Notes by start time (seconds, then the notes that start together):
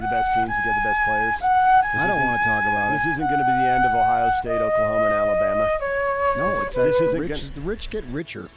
0.00 F#5
0.47 G#5
1.40 F#5
1.82 G#5
3.18 F#5
4.45 D#5
5.79 C#5
6.73 B4